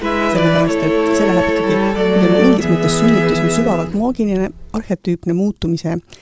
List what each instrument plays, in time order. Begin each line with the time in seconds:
0.00 cello G#3, viola E4, violin B4 E5
0.32 cello E3, violin D5
0.66 cello A3, violin A4 C#5
1.63 cello G3
1.95 cello F#3, viola A3, violin D5
2.60 cello E3, viola B3, violin G#4 E5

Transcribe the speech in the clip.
sellepärast et see läheb ikkagi, ütleme, mingis mõttes sünnitus on sügavalt maagiline, arhetüüpne muutumise